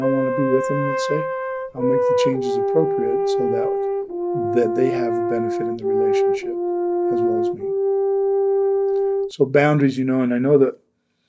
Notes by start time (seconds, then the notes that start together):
0.00 C5
1.77 B4
2.33 G4
4.09 F4
5.80 G4
6.41 F4
7.58 G4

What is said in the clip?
I want to be with them. Let's say I'll make the changes appropriate so that that they have a benefit in the relationship as well as me. So boundaries, you know, and I know that